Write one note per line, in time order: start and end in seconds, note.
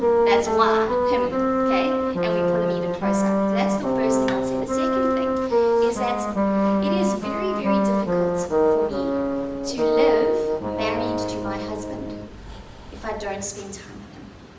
0.00 0.42 A#3
0.45 0.86 A3
0.86 1.29 B3
1.29 2.14 C4
2.14 2.98 F3
3.00 3.81 G3
3.81 4.65 C3
4.67 5.49 C4
5.49 5.92 A#3
5.95 6.34 G#3
6.34 7.18 G3
7.21 7.63 G#3
7.63 8.05 G3
8.05 8.47 F3
8.49 8.89 D#3
8.89 9.73 C#3
9.76 10.59 D#3
10.59 12.28 G#2